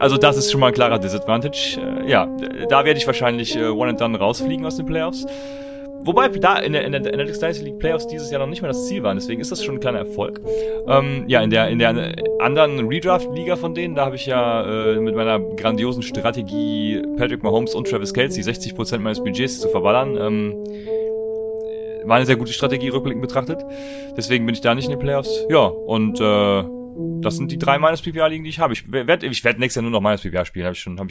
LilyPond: \new Staff \with { instrumentName = "tuba" } { \time 4/4 \tempo 4 = 69 gis4 cis'4 c'4 ais4 | dis'8 cis'8 c'4 cis'4 g4 | gis4 ais4 b4 gis4 | a8 b8 e4 a4 b4 |
cis'8 b8 a4 b8 cis'8 d'4 | a8 g8 fis4 b8 a8 gis4 | a2 b4 cis'4~ | cis'8 b8 a4 b4 e4 | }